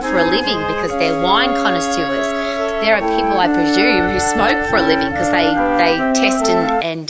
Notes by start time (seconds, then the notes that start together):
0.00 C4 D#4 G#4 G#5
0.42 G#3 G#4 C5
0.86 C#4 C#5 F5
2.11 E5
2.55 A4
2.98 A3 E4 G5
3.40 D4 A4 F#5
4.67 C#4 E4 G5
5.10 D4 F5
5.53 B3 G4
5.95 C4 E5
6.39 A3 A4
6.61 F5